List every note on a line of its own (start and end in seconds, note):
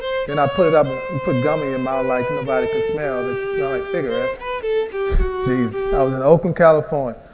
0.00 0.27 C5
0.28 0.83 C#5
0.84 1.91 C5
1.91 2.45 B4
2.45 2.99 A4
3.01 4.08 G4
4.08 4.36 C5
4.40 4.62 B4
4.62 4.89 A4
4.91 5.18 G4
5.18 5.71 F#4
5.71 6.26 G4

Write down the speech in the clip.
Then I put it up and put gum in your mouth like nobody can smell that you smell like cigarettes. Jesus, I was in Oakland, California.